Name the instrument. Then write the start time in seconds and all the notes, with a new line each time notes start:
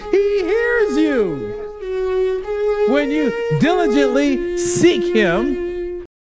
viola
0.00 G#4
1.81 F#4
2.44 G#4
3.01 A#4
3.62 G#4
4.25 F4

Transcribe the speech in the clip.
He hears you. When you diligently seek him,